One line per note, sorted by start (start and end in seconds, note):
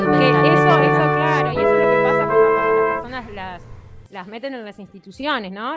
0.00 1.53 D3
0.00 1.55 F#4
0.00 1.51 A4
0.00 1.50 D5
1.51 2.28 G#3
1.51 3.06 E4
1.51 2.26 B4
1.51 2.28 E5
2.28 3.03 A3
2.28 3.04 A4
2.28 3.03 C5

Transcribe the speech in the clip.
salud Que mental en eso, este programa. Eso, claro, y eso es lo que pasa cuando, cuando las personas las, las meten en las instituciones, ¿no?